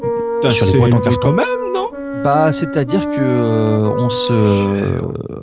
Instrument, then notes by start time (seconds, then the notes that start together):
bassoon
0.00 A#3
0.91 B3
1.91 C#4
2.86 D4
3.82 B3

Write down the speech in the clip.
Sur les boîtes en carton. quand même, non? Bah, c'est-à-dire que euh, on se,